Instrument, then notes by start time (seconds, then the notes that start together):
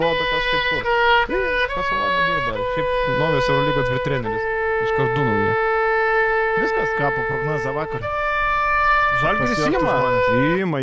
oboe
0.00 B4
0.83 A#4
1.29 B4
1.68 C#5
2.54 B4
4.24 A4
8.01 D5
9.72 B4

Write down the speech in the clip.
rodo, kas kaip kur. Tai kasalonė dirba, šiaip naujas Eurolygos virtreneris, iš kartų nauji. Viskas. Ką po prognozę vakar? Žalgiris įima. Įima,